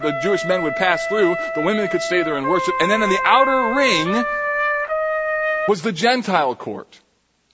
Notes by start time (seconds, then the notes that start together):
0.00 E5
2.43 C5
4.05 D5
4.88 D#5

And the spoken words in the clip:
the Jewish men would pass through, the women could stay there and worship, and then in the outer ring was the Gentile court.